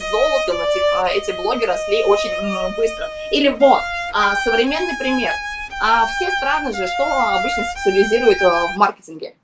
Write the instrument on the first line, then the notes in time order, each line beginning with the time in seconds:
violin
0.00 D#5
0.51 D5
1.05 D#5
3.59 F5
4.15 G5
4.66 G#5
5.70 G5
6.72 F5
7.75 G5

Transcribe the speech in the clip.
золота, но типа, эти блогеры росли очень быстро. Или вот, а, современный пример. А, все страны же, что обычно сексуализируют в маркетинге?